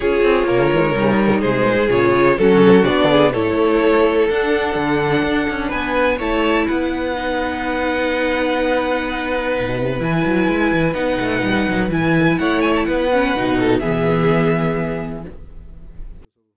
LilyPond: <<
  \new Staff \with { instrumentName = "violin" } { \time 4/4 \tempo 4 = 126 cis''2. c''4 | cis''4 a'4 d''4 cis''4~ | cis''4 fis''2. | gis''4 a''4 fis''2~ |
fis''1~ | fis''4 gis''2 fis''4~ | fis''4 gis''4 fis''8 gis''16 a''16 fis''4~ | fis''4 e''2. | }
  \new Staff \with { instrumentName = "violin" } { \time 4/4 gis'4 ais'2 gis'4~ | gis'4 fis'4. gis'8 a'4~ | a'1 | b'4 cis''4 b'2~ |
b'1~ | b'1~ | b'2 cis''4 b'4~ | b'8 a'8 gis'2. | }
  \new Staff \with { instrumentName = "viola" } { \time 4/4 f'2 dis'2 | f'4 cis'4 d'4 e'4~ | e'4 d'2.~ | d'4 e'2 dis'4~ |
dis'1~ | dis'4 e'2 dis'4~ | dis'4 e'2~ e'8 cis'8 | dis'4 b2. | }
  \new Staff \with { instrumentName = "cello" } { \time 4/4 cis'8 c'8 ais8 gis8 g4 gis4 | cis4 fis4 b4 a4~ | a4 d'4 d4 d'8 cis'8 | b4 a4 b2~ |
b1~ | b4 e8 fis8 gis8 e8 b8 a8 | g8 fis8 e4 a4 b4 | b,4 e2. | }
>>